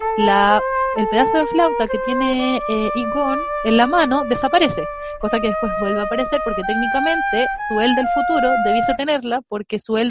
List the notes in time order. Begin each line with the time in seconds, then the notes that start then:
0.00 A4
0.48 C5
0.95 A4
1.39 A#4
1.88 C5
2.37 D5
5.20 D#5
6.61 G5
7.57 G#5
8.03 F5